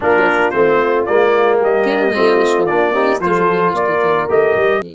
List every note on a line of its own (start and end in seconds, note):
0.00 0.53 A#3
0.00 0.53 D4
0.00 1.59 F4
0.00 0.50 A#4
0.50 1.07 A3
0.50 1.06 C4
0.50 1.04 C5
1.05 1.61 G#3
1.05 2.13 A#3
1.05 1.59 D5
1.59 2.15 G3
1.59 2.12 G4
1.59 2.65 D#5
2.13 2.70 A3
2.13 2.66 C4
2.13 2.92 F4
2.65 3.19 A#3
2.65 2.94 D4
2.65 3.19 D5
2.92 3.21 D#4
2.92 3.19 G4
3.19 3.73 F3
3.19 4.28 F4
3.19 3.74 A4
3.19 3.74 C5
3.73 4.26 A#3
3.73 4.81 A#4
3.73 4.29 D5
4.28 4.55 A3
4.28 4.82 G4
4.28 4.82 D#5
4.56 4.82 G3